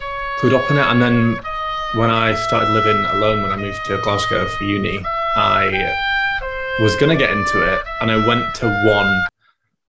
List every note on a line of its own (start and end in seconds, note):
0.00 1.42 C#5
1.43 2.14 D#5
2.14 3.57 E5
3.57 5.00 D#5
5.03 5.71 E5
5.71 6.41 G5
6.41 7.12 C5
7.12 7.84 D5
7.84 8.56 E5
8.62 9.29 F5